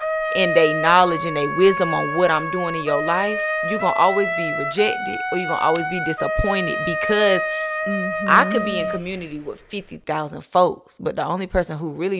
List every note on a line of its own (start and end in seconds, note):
0.00 0.95 D#5
0.96 2.86 C#5
2.86 3.78 D#5
3.78 4.74 E5
4.77 6.17 F#5
6.17 9.03 D#5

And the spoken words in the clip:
and they knowledge and they wisdom on what I'm doing in your life, you're gonna always be rejected or you're gonna always be disappointed because I could be in community with fifty thousand folks, but the only person who really